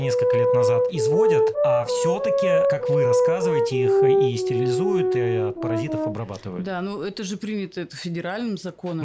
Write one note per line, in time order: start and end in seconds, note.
0.00 0.93 B4
0.94 1.54 A4
1.54 1.85 D5
1.85 2.16 B4
2.16 2.78 C#5
2.79 3.39 B4
3.39 3.70 A#4
3.70 4.31 G4
4.31 5.55 F#4
5.55 5.85 E4
5.85 6.16 D#4